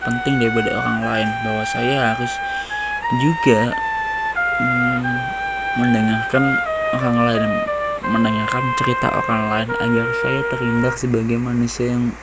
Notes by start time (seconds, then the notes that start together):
0.00 F#5
1.01 G5
2.68 G#5
3.01 A#5
3.69 A5
4.35 F5
5.02 G5
6.33 F5
6.65 D#5
6.99 D5
7.34 D#5
7.66 D5
8.03 C5
9.68 A#4